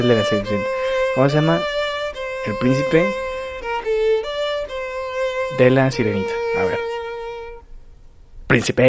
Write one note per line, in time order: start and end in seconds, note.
0.00 0.42 D5
0.45 1.28 C5
1.28 2.13 D5
2.14 3.61 C5
3.61 3.82 A#4
3.84 4.23 A4
4.23 4.65 D5
4.69 5.91 C5
5.91 7.60 A#4